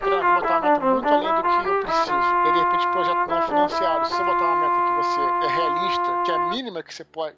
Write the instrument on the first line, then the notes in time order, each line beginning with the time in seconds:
trombone
0.01 G4
0.21 F4
0.43 E4
0.62 D4
0.81 C4
1.03 D4
1.23 E4
1.43 F4
1.64 G4
1.87 E4
2.08 F4
3.28 E4
3.49 D4
3.70 E4
4.11 F4